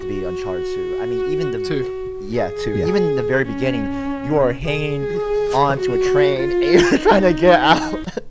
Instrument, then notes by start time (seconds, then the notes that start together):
viola
0.00 F#4
2.33 G#4
3.43 C#4
4.64 G#4
5.77 F#4
6.37 F4
6.95 D#4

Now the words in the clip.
to be Uncharted 2. I mean, even the Two. Yeah, two. Yeah. Even in the very beginning, you are hanging onto a train and you're trying to get out.